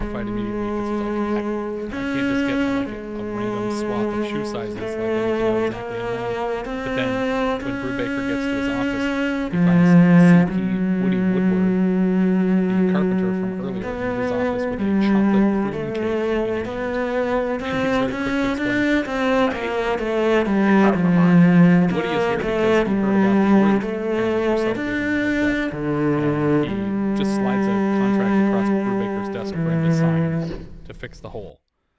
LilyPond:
\new Staff \with { instrumentName = "cello" } { \time 4/4 \tempo 4 = 63 gis2 cis'4 gis4~ | gis4 a4 ais4 c'4 | cis'2 f4 fis4~ | fis2~ fis8 b4 g8~ |
g8 a4 b4 c'8 cis'8 d'8 | c'8 ais8 a8 g8 f4 ais8 a8 | g4 a4 d'4 d4 | g2. e4 | }